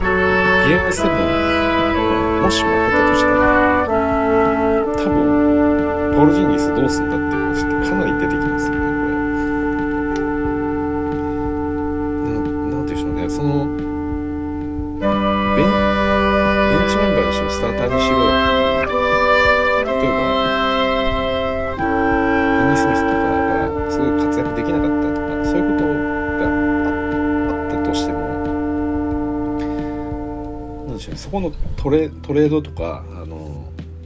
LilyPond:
<<
  \new Staff \with { instrumentName = "flute" } { \time 4/4 \tempo 4 = 62 cis''4 e''4 cis''4 d''4 | e''4 fis''2.~ | fis''1~ | fis''2.~ fis''8 d''8~ |
d''2~ d''8 e''4 d''8~ | d''8 e''2 g''4.~ | g''8 f''2.~ f''8~ | f''1 | }
  \new Staff \with { instrumentName = "oboe" } { \time 4/4 a'4 b'4. a'4 fis'8 | a'1~ | a'1~ | a'2.~ a'8 b'8~ |
b'2~ b'8 c''4 d''8~ | d''8 c''2 a'4.~ | a'1~ | a'1 | }
  \new Staff \with { instrumentName = "clarinet" } { \time 4/4 fis'4 e'2 d'4 | cis'4 d'2.~ | d'1~ | d'1~ |
d'8 g'2.~ g'8~ | g'2~ g'8 e'4.~ | e'8 d'2.~ d'8~ | d'1 | }
  \new Staff \with { instrumentName = "bassoon" } { \time 4/4 fis4 gis4 a4 b4 | a4 d'2 d4~ | d1~ | d2.~ d8 g8~ |
g2~ g8 c'4 b8~ | b8 c'2 cis'4.~ | cis'8 d'2.~ d'8~ | d'1 | }
>>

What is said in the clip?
ゲーム7 まあもし負けたとしたら多分ポルジンギスどうすんだっていう話ってかなり出てきますよねこれ。なんでしょうねそのベンベンチメンバーにしろスターターにしろあの例えばこのフィニー・スミスとかがすごい活躍できなかったとかそういうことがあったとしてもなんでしょうねそこのトレトレードとかあの、